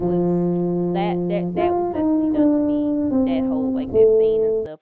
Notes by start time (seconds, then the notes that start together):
0.00 F3
1.57 F4
1.94 D#4
2.33 D4
3.10 C4
3.92 A3